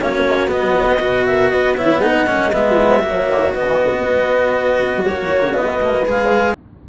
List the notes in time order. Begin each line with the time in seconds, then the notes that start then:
0.00 A#3 C#4 F#4 C#5
0.47 B3 D#5
0.99 B2 F#4 B4
1.26 A#4 E5
1.50 B3 B4 D#5
1.76 E4 C#5 E5
2.01 D#4 D#5 F#5
2.26 A#3 C#4
2.52 G#3 B3 E5
3.00 A#3 F#4 C#5
3.53 B3 B4 D#5
5.04 A#3 C#5
5.53 B3 B4 D#5
5.81 A#3
6.05 G#3 G#4 F5